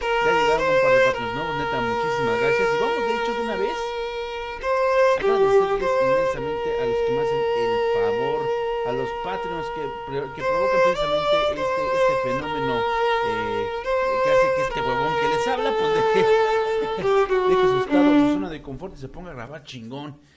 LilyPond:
\new Staff \with { instrumentName = "violin" } { \time 4/4 \tempo 4 = 104 ais'4 c''4 ais'2~ | ais'1 | c''4 g'4 c''4 ais'4~ | ais'1~ |
ais'2 c''4 d''4 | c''4. ais'2~ ais'8 | c''4. ais'4. a'4~ | a'4. g'8 fis'4 d'4 | }